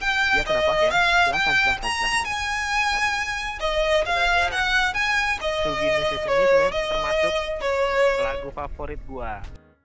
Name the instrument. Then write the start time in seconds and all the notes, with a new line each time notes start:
violin
0.00 G5
0.46 D#5
0.90 F5
1.32 G5
1.82 A#5
2.24 G#5
3.59 D#5
4.05 F5
4.51 F#5
4.93 G#5
5.41 D#5
6.27 C#5
6.71 D#5
7.60 C#5